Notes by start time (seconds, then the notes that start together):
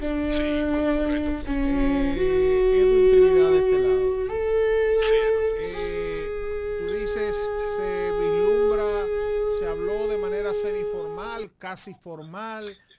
0.00 D4
1.46 C#4
2.16 F#4
4.29 A4
5.72 G#4